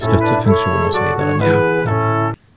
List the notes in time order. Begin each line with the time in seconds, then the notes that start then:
0.00 A2 C#4 E4 A4
0.20 D4 B4
0.45 A3 E4 A4 C#5
0.71 G#3
0.92 F#3 F#4 D5
1.18 D3 C#5
1.38 E3 B3 G#4 B4
1.86 A2 C#4 E4 A4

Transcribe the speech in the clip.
støttefunksjon osv. Men ja.